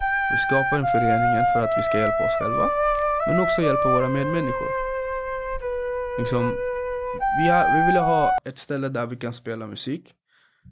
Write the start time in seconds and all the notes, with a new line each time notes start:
0.00 G5
0.81 F5
1.61 E5
2.40 D5
3.19 E5
3.61 D5
3.99 C5
5.60 B4
7.19 G5
7.99 F#5